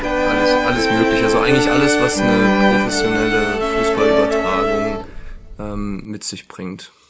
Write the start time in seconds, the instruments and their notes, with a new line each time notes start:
0.00 cello B3, viola D4, violin B4 G5
0.72 cello C4, viola E4, violin A4
1.44 cello D4, viola D4, violin F#5
2.15 cello G3, violin B4 G5
2.85 cello A3, violin A4 F#5
3.59 viola C#4, violin E5
3.97 violin D5
4.30 violin E5